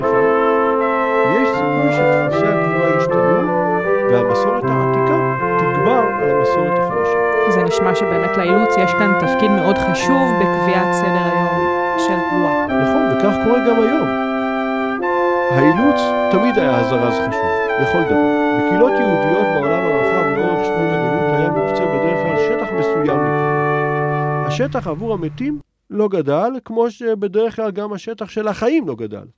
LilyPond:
<<
  \new Staff \with { instrumentName = "trumpet" } { \time 4/4 \tempo 4 = 78 a'4 e''4 f''4 e''4 | d''2 c''2~ | c''4 d''4 e''4 f''4 | g''4 a''2.~ |
a''8 g''2. a''8~ | a''8 g''2 a''8 g''8 fis''8~ | fis''8 g''4 e''4 fis''4. | e''2 d''2 | }
  \new Staff \with { instrumentName = "horn" } { \time 4/4 e'4 a'4~ a'16 d''4~ d''16 c''8~ | c''8 b'16 a'16 b'4 g'4 a'8 ais'8 | c''4 ais'2 c''4~ | c''1 |
d''8 e''2. c''8~ | c''8 d''4 c''8 ais'8 a'4.~ | a'8 b'4 a'2~ a'8 | b'4 a'2. | }
  \new Staff \with { instrumentName = "trombone" } { \time 4/4 c'2~ c'8 b8 g'4 | a'8 d'8 g'8 f'8 e'4 f'4~ | f'2 g'4 f'4~ | f'8 e'8 f'2.~ |
f'8 g'2. f'8~ | f'4. e'2 d'8~ | d'4. cis'4 d'4.~ | d'4. cis'8 fis'2 | }
  \new Staff \with { instrumentName = "tuba" } { \time 4/4 a2 d4 e4 | f4 g4 c4 f8 g8 | a8 f8 ais8 a4 g8 a8 f8 | c'4 f2 f'8 e'8 |
d'8 c'2. f'8~ | f'8 b4 c'4 cis'4 d'8~ | d'8 g4 a8 g8 fis8 e8 d8 | g4 a4 d2 | }
>>